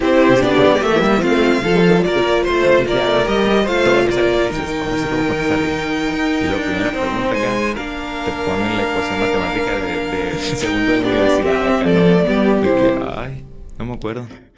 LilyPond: <<
  \new Staff \with { instrumentName = "violin" } { \time 4/4 \tempo 4 = 147 c''4 d''4 e''4 f''4~ | f''4 d''4 c''4 d''4 | dis''4 f''4 d''4 g''4~ | g''1~ |
g''2 gis''4 f''4~ | f''1~ | f''2 g''4 d''4 | e''4 d''2 c''4 | }
  \new Staff \with { instrumentName = "violin" } { \time 4/4 g'2. f'4 | a'4 ais'4 c''4 ais'4~ | ais'4 c''4 ais'2~ | ais'1~ |
ais'4 c''2 ais'4~ | ais'1~ | ais'2. g'4~ | g'4 a'4 g'2 | }
  \new Staff \with { instrumentName = "viola" } { \time 4/4 e'4 d'4 ais4 c'4 | f'1 | g'4 f'2 dis'4~ | dis'1~ |
dis'2. d'4~ | d'1~ | d'2 dis'4 d'4 | c'4. b16 a16 b4 e'4 | }
  \new Staff \with { instrumentName = "cello" } { \time 4/4 c'4 b4 a8 g8 a4 | f4 ais4 a4 ais8 a8 | g4 a4 ais4 dis4~ | dis2. dis'4 |
d'4 c'4 gis4 ais4~ | ais1~ | ais2 dis'4 b4 | c'4 f4 g4 c4 | }
>>